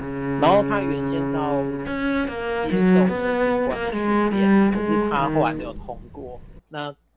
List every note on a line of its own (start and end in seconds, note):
0.00 1.86 C#3
1.86 2.28 C#4
2.28 2.69 A#3
2.71 3.08 F#3
3.08 3.70 B3
3.72 3.92 A#3
3.92 4.31 G#3
4.31 4.73 G3
4.74 5.15 G#3
5.18 5.59 D#3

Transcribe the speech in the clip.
然后他原先是要接受那个军官的训练，可是他后来没有通过。那